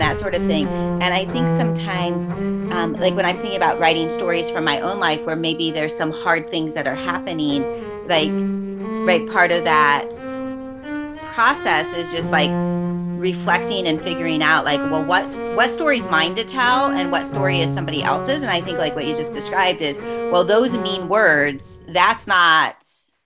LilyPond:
\new Staff \with { instrumentName = "double bass" } { \time 4/4 \tempo 4 = 90 gis8 g8 f4 e4 f8 g8 | a8 f8 ais2.~ | ais2~ ais16 c'4 ais8 gis16~ | gis16 g4 a4 ais4 c'8.~ |
c'16 d'8 dis'8 f'4 f4.~ f16~ | f16 ais8. c'4 cis'4 ais4 | fis4 cis'4 cis4 fis4 | b8 ais8 gis4 ais4 fis4 | }